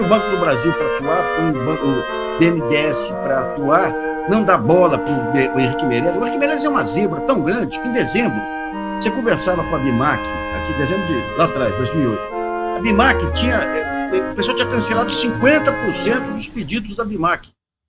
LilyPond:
<<
  \new Staff \with { instrumentName = "flute" } { \time 4/4 \tempo 4 = 117 f''4 d''4 f''4 dis''4~ | dis''4 d''4 dis''4 g''4~ | g''4 f''2.~ | f''2. g''4~ |
g''4 ais''4 gis''2~ | gis''2 dis''2 | f''4 cis''4 dis''4 f''8 dis''8 | cis''2 c''4 cis''4 | }
  \new Staff \with { instrumentName = "oboe" } { \time 4/4 c''4 ais'8 c''8 d''4 c''4~ | c''4 ais'2.~ | ais'1~ | ais'1~ |
ais'2 c''2~ | c''1~ | c''4 ais'4 gis'2 | ais'2 gis'2 | }
  \new Staff \with { instrumentName = "clarinet" } { \time 4/4 gis'4 ais'4 gis'4 g'4 | fis'4 f'4 ais4 dis'4~ | dis'4 d'2.~ | d'2. dis'4~ |
dis'1~ | dis'2 gis'2 | f'2 dis'4 cis'8 dis'8 | f'4 dis'2 cis'4 | }
  \new Staff \with { instrumentName = "bassoon" } { \time 4/4 gis4 ais4 b4 c'8 ais8 | a4 ais8 gis8 fis8 f8 dis4~ | dis4 ais2.~ | ais2. dis'4~ |
dis'4 g4 gis2~ | gis1 | a4 ais4 c'4 cis'8 c'8 | ais8 gis8 g8 dis8 gis4 f4 | }
>>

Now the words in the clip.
o Banco do Brasil para atuar, põe o, o BNDES para atuar, não dá bola para o Henrique Meirelles. O Henrique Meirelles é uma zebra tão grande que em dezembro você conversava com a Bimac, aqui em dezembro de lá atrás, 2008. A Bimac tinha, eh, eh, o pessoal tinha cancelado 50% dos pedidos da Bimac.